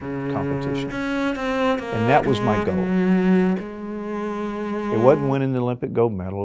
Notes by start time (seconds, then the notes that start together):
0.00 C#3
0.91 C#4
1.35 C4
1.79 A#3
2.25 G#3
2.66 F#3
3.59 G#3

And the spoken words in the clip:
competition. And that was my goal. It wasn't winning the Olympic gold medal.